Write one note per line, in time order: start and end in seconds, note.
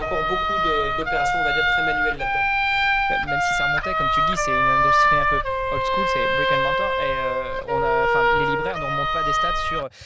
0.00 1.05 D#5
1.05 2.14 F5
2.19 3.26 G5
3.26 3.81 F5
3.82 4.36 D#5
4.36 5.43 D5
5.43 7.62 C5
7.67 8.74 A#4
8.74 9.83 D#5